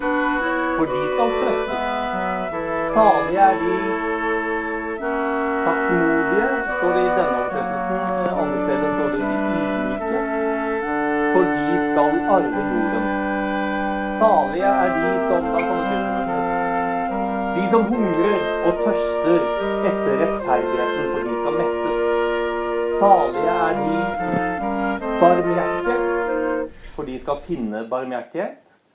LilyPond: <<
  \new Staff \with { instrumentName = "flute" } { \time 4/4 \tempo 4 = 72 b'8 cis''8 d''4 e''4. d''8 | cis''2 e''2 | d''4 cis''4 d''4 e''4~ | e''4 fis''2 g''4~ |
g''4. e''4 f''4.~ | f''4. dis''4 d''4 dis''8~ | dis''8 c''4 d''2 dis''8 | f''2 dis''4 cis''8 c''8 | }
  \new Staff \with { instrumentName = "oboe" } { \time 4/4 fis'4 b'2 a'8 gis'8 | a'2 fis'2~ | fis'2 a'4 b'4 | a'2. b'4~ |
b'4. g'4 c''4 a'8~ | a'8 ais'4 c''4 ais'4.~ | ais'8 c''4 ais'2~ ais'8 | c''8 ais'8 a'8 ais'8 c''8 a'8 f'4 | }
  \new Staff \with { instrumentName = "clarinet" } { \time 4/4 d'8 e'8 fis'4 b4 e'4~ | e'2 cis'2 | b4 ais4 d'2 | cis'4 d'2.~ |
d'4. c'2~ c'8~ | c'4. f'2 g'8~ | g'8 f'2.~ f'8~ | f'4 dis'8 cis'8 c'8 f'4 dis'8 | }
  \new Staff \with { instrumentName = "bassoon" } { \time 4/4 b4. a8 gis8 fis8 e4 | a2 ais2 | b4 fis2 g4 | a4 d2 g4~ |
g4. c'8 ais8 a8 g8 f8~ | f8 g4 a4 ais4 g8~ | g8 a4 ais2~ ais8 | a8 g8 f8 g8 a8 f8 ais4 | }
>>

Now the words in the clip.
for de skal trøstes. Salige er de saktmodige, står det i denne oversettelsen. Andre steder står det de ydmyke for de skal arve jorden. Salige er de som Da kan du si det. Sånn. De som hungrer og tørster etter rettferdigheten, for de skal mettes. Salige er de barmhjertige, for de skal finne barmhjertighet.